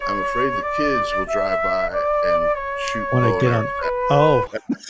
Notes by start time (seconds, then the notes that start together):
0.00 C#5
0.62 D5
1.26 E5
1.92 D5
2.54 C#5
3.81 B4